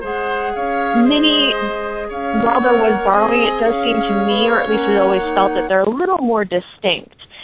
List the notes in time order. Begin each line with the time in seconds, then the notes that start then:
0.00 G#3 G#4 C5 F#5
0.55 C#4 C#5 F5
1.04 G#3 C5 D#5
2.08 C#4 C#5 F5
2.57 C4 A#4 F#5
2.86 A#3
3.11 C4 G#4 D#5 G#5
3.63 C#4 C#5 F5
4.27 B3
4.64 C#4 F#5
4.71 A#3
5.18 D#4